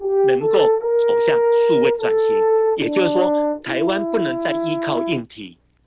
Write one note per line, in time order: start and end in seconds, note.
0.00 0.41 G4
0.41 0.81 A4
0.81 1.99 A#4
1.99 2.80 A4
2.80 3.61 D4
3.65 5.23 E4